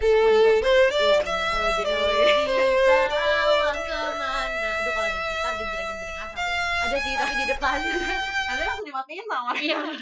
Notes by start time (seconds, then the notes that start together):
0.01 A4
0.62 C5
0.90 D5
1.25 E5
1.84 D5
2.46 C5
3.09 D5
3.73 E5
6.35 F5
6.95 G#5
7.61 G5